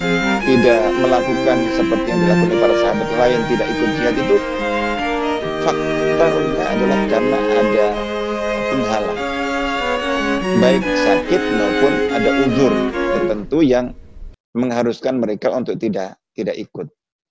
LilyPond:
<<
  \new Staff \with { instrumentName = "violin" } { \time 4/4 \tempo 4 = 144 f''4 gis''4 g''2~ | g''4 a''4 d''4 g''4~ | g''2. f''4~ | f''8 dis''2.~ dis''8~ |
dis''4 c''2 dis''4~ | dis''2 f''2 | fis''4 ais''4 gis''4 fis''4~ | fis''4 f''4 dis''4 cis''4 | }
  \new Staff \with { instrumentName = "violin" } { \time 4/4 gis'8 ais'8 c''2.~ | c''2 ais'2~ | ais'2 c''2 | ais'4 g'2. |
ais'4 gis'2 c''4~ | c''2 cis''2~ | cis''2 b'4 gis'4~ | gis'2~ gis'8 fis'8 f'4 | }
  \new Staff \with { instrumentName = "viola" } { \time 4/4 c'4 f'2 e'4~ | e'4 f'2 dis'4~ | dis'1 | d'4 ais2. |
dis'2. gis'4~ | gis'1 | cis'4 fis'8 e'8 d'4 dis'4~ | dis'4 cis'4 c'4 cis'8 f'8 | }
  \new Staff \with { instrumentName = "cello" } { \time 4/4 f8 g8 gis8 ais8 c'4 c4 | c'4 f4 ais4 dis4~ | dis4 dis'8 d'8 c'8 ais8 gis4 | ais4 dis2. |
g4 gis2.~ | gis2 cis'4. b8 | ais8 gis8 fis4 b4 c'4~ | c'4 cis'4 gis4 ais8 gis8 | }
>>